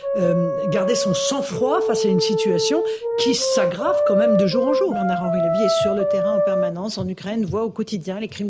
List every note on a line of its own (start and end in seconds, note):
0.00 1.50 C#5
1.50 3.00 A4
3.00 3.38 A#4
3.38 3.75 C5
3.77 4.51 D5
4.51 4.88 C5
4.90 5.23 F5
5.23 5.98 E5
5.98 6.73 D5